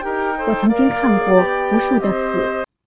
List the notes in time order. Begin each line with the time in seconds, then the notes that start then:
0.00 D#4 G4 A#4 G5
0.37 A4 C5
0.68 A#3 A#4 D5 F5
1.04 G#4
1.35 B3 G4 G5
1.99 C4 C5 D#5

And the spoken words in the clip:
我曾经看过无数的死，